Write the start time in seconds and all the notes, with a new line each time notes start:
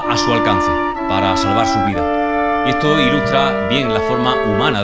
0.00 D4 F4 D5 A#5
0.94 C#4 E4 E5 A5
1.45 G5
1.91 D4 A4 D5 F5
2.83 G3 A#4 E5
3.81 A3 A4 C#5
4.29 G4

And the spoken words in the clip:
a su alcance para salvar su vida. Y esto ilustra bien la forma humana